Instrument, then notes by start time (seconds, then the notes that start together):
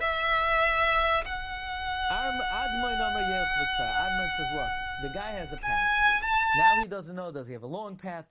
violin
0.00 E5
1.25 F#5
5.62 G#5
6.22 A5